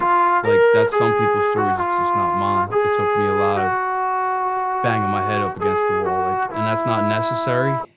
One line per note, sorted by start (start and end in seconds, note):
0.00 0.44 F4
0.44 0.89 A#4
0.92 1.57 G#4
1.57 1.78 F#4
1.78 2.67 F4
2.71 3.55 G#4
3.55 5.57 F#4
5.60 6.05 G#4
6.05 6.49 F#4
6.50 7.84 E4